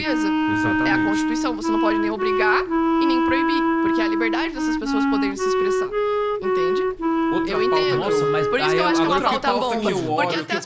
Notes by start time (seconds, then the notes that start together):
0.00 D#4
1.59 E4
2.15 F#4
2.66 E4
4.52 D#4
4.80 C#4
5.35 F#4
5.88 G#4
6.39 F#4
6.98 E4
7.49 F#4
8.02 G#4
8.59 F#4
8.82 E4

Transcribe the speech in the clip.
portuguesa. Exatamente. É a Constituição. Você não pode nem obrigar e nem proibir. Porque é a liberdade dessas pessoas poderem se expressar. Entende? Outra Eu pauta entendo. Nossa, mas Por isso que eu acho que é uma pauta eu Porque até as